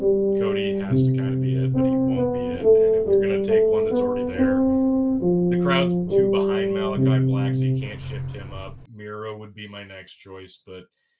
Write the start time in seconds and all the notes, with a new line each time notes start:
0.00 G3
0.90 C3
1.74 C4
2.15 B3
2.62 A3
3.06 G3
3.47 A3
3.90 B3
4.37 C4
5.21 F3
6.09 G3
6.96 C3